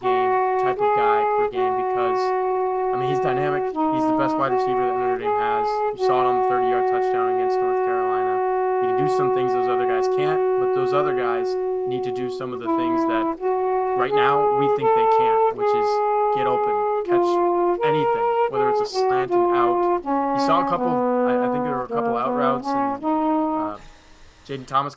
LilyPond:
\new Staff \with { instrumentName = "saxophone" } { \time 4/4 \tempo 4 = 81 fis'4 gis'4 fis'2~ | fis'4 dis'4 fis'4 gis'4 | fis'1~ | fis'1~ |
fis'4 e'4 fis'4 gis'4 | a'4 gis'2 f'4 | ais'4 gis'8 fis'8 f'4 cis'4 | b4. ais8 b8 cis'8 dis'4 | }